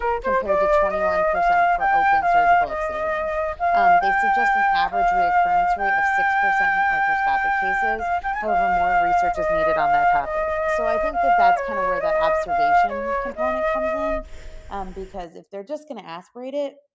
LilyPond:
\new Staff \with { instrumentName = "flute" } { \time 4/4 \tempo 4 = 135 ais'8 c''8 d''4 dis''4 f''4 | g''4 f''4 dis''2 | f''4 g''2 f''4~ | f''4 g''2.~ |
g''2 f''8 g''16 gis''16 f''4~ | f''4 dis''4 f''4 dis''4~ | dis''4 f''4 cis''4 dis''4 | f''4 cis''4 dis''2 | }